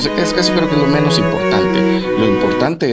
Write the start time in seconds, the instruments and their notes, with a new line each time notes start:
0.00 cello G#3, viola D#4, violin B4 D#5
0.34 cello F#3
0.67 cello E3, viola G#4, violin C#5
1.34 cello F#3, viola F#4, violin A#4
1.68 viola E4
1.99 cello B2, viola D#4, violin F#4 B4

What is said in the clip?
sé qué, eso creo que es lo menos importante. Lo importante